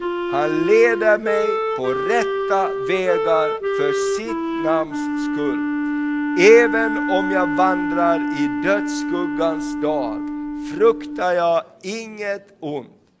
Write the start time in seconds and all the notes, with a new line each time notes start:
0.00 F4
1.23 A4
1.81 G4
3.03 A4
3.60 G4
4.25 E4
4.87 D4